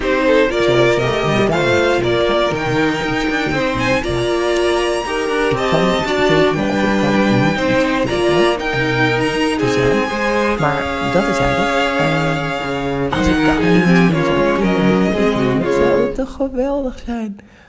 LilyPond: <<
  \new Staff \with { instrumentName = "violin" } { \time 4/4 \tempo 4 = 119 c''4 d''4 dis''4 f''4 | d''4 g''2~ g''8 gis''8 | ais''2. a''4~ | a''4 g''2. |
ais''4 g''4~ g''16 ais''8. gis''4~ | gis''4 f''2.~ | f''2 fis''4 gis''4 | cis''4 dis''2 cis''4 | }
  \new Staff \with { instrumentName = "violin" } { \time 4/4 g'8 a'8 ais'2 c''4 | ais'2. c''4 | d''2 ais'4 dis''4 | d''4 b'2 c''4 |
d''4 ais'2 gis'4 | c''4 cis''2.~ | cis''2 c''8 ais'8 gis'8 g'8 | f'4 ais'4 gis'8 fis'8 f'4 | }
  \new Staff \with { instrumentName = "viola" } { \time 4/4 dis'4 f'4 g'4 f'4~ | f'4 dis'2. | f'2 g'2 | fis'4 d'2 dis'4 |
f'4 dis'2. | gis'1~ | gis'2 dis'4. c'8 | cis'2 c'4 gis4 | }
  \new Staff \with { instrumentName = "cello" } { \time 4/4 c'4 ais4 a8 g8 a4 | ais4 dis4 dis'8 d'8 c'4 | ais2 dis'8 d'8 c'4 | d'4 g2 c'4 |
ais4 dis'2 c'4 | gis4 cis'2.~ | cis'4 cis4 dis4 f4 | ais8 gis8 fis4 gis4 cis4 | }
>>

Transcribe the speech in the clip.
zo, zo onderdanig klinken. Ik mag iets betekenen, weet je, ja. Ik kan iets betekenen of ik kan niet iets betekenen. Uh, dus ja, maar dat is zijde. Uh, als ik daar iets in zou kunnen betekenen, wat zou dat toch geweldig zijn?